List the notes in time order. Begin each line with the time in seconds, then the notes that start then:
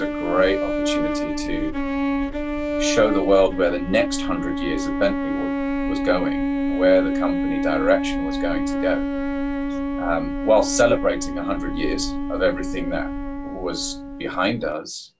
0.00 D4
1.73 C#4
2.32 D4
3.49 C#4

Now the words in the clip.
a great opportunity to show the world where the next 100 years of Bentley would, was going, where the company direction was going to go, um, while celebrating 100 years of everything that was behind us